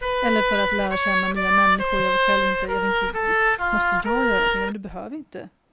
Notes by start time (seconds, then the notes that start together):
0.01 B4
0.90 C#5
1.35 D5
1.78 C5
2.68 A#4
3.13 A4
3.58 F4
4.04 A#4